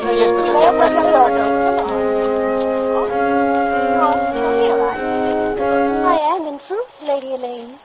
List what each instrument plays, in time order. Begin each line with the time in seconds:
0.00 double bass A#3, horn F4 A#4, flute C#5
0.59 double bass C4, horn D#4, flute D#5
0.90 horn G#4
1.23 double bass C#4, horn C#4, flute F5
1.83 double bass G#3, horn C4, flute D#5
3.07 horn C#4, double bass C#4, flute F5
3.70 double bass C4
4.31 double bass A#3, horn A#4, flute F#5
4.94 double bass C4, horn D#4 G#4
5.54 horn C#4, double bass C#4, flute F5
5.87 horn D#4, flute F#5